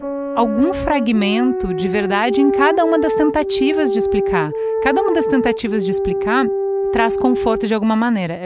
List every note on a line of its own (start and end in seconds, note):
0.00 1.12 C#4
1.13 2.24 F#4
2.24 2.79 G4
2.79 3.35 A4
3.36 4.48 G4
4.48 5.60 A4
5.63 7.73 G4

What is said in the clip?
algum fragmento de verdade em cada uma das tentativas de explicar. Cada uma das tentativas de explicar traz conforto de alguma maneira.